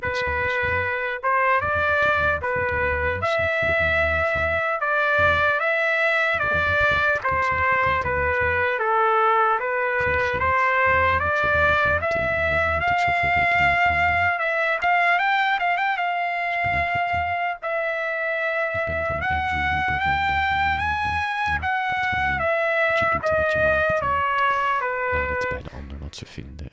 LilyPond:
\new Staff \with { instrumentName = "trumpet" } { \time 4/4 \tempo 4 = 75 b'4. c''8 d''4 b'4 | e''2 d''4 e''4 | d''4 c''4 b'4 a'4 | b'4 c''4 d''4 e''4 |
f''2 e''8 f''8 g''8 f''16 g''16 | f''2 e''2 | fis''4 g''4 gis''4 fis''4 | e''4 dis''4 cis''4 b'4 | }